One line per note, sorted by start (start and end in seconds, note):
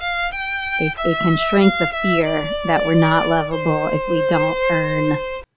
0.00 0.31 F5
0.31 0.95 G5
0.97 1.60 E5
1.60 1.91 F5
1.91 2.23 E5
2.24 3.50 D5
3.50 5.42 C5